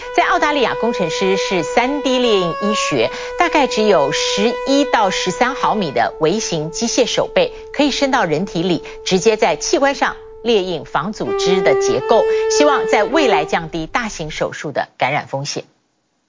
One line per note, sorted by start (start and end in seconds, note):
0.00 2.22 B4
2.22 2.97 C#5
3.00 5.99 B4
5.99 11.24 A4
11.25 11.98 G4
11.98 13.11 A4
13.11 13.49 G4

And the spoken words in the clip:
在澳大利亚，工程师是三 D 列印医学，大概只有十一到十三毫米的微型机械手背，可以伸到人体里，直接在器官上。列印防组织的结构，希望在未来降低大型手术的感染风险。